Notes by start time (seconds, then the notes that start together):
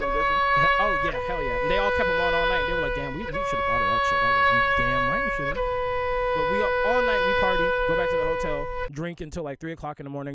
0.00 C#5
1.13 B4
3.32 C#5
5.55 B4